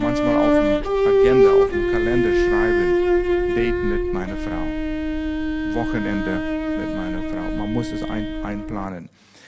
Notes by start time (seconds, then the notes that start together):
0.00 D4
0.84 G4
1.70 F4
4.26 D#4